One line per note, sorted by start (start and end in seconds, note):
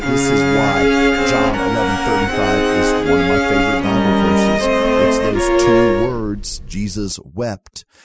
0.00 0.77 C#3
0.00 2.30 C#4
0.00 1.52 G#4
0.00 1.52 F5
0.77 1.15 C#4
1.15 1.53 C4
1.52 2.27 A#3
1.52 2.28 A#4
1.52 3.04 F#5
2.27 3.03 C4
2.27 3.06 D#4
2.27 3.82 G#4
3.03 3.79 C#4
3.03 4.57 C#4
3.03 3.81 F5
3.82 4.58 G3
3.82 4.59 A#4
3.82 5.34 D#5
4.58 5.33 A3
4.58 5.32 C4
4.58 5.33 C5
5.32 6.09 A#3
5.32 6.08 F4
5.32 6.09 A#4
5.32 6.12 C#5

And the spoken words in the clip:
This is why John 11:35 is one of my favorite Bible verses. It's those two words, Jesus wept.